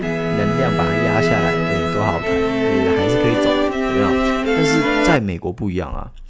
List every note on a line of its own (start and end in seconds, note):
0.00 2.24 E3
0.00 2.22 B3
0.00 2.21 G#4
0.00 2.95 E5
2.21 2.98 A3
2.21 2.98 C4
2.21 3.32 A4
2.95 3.67 B3
2.95 3.72 D4
2.95 3.69 D5
3.35 4.45 G4
3.67 4.41 C4
3.67 4.82 C4
3.67 4.45 E5
4.44 5.17 A3
4.44 4.81 A4
4.44 5.17 F5
4.81 5.17 D4
4.81 5.17 B4